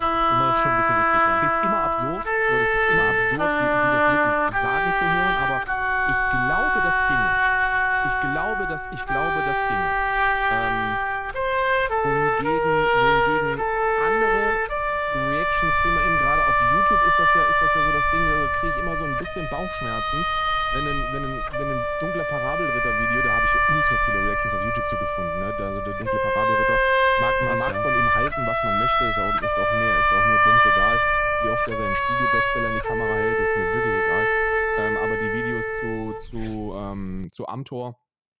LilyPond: \new Staff \with { instrumentName = "oboe" } { \time 4/4 \tempo 4 = 53 e'2 a'4 d'4 | g'4 fis'2. | g'2 c''8 a'8 ais'4 | a'4 d''2.~ |
d''4 dis''2 d''4~ | d''2. c''4~ | c''8 d''8 e''4 d''2 | cis''4 a'2. | }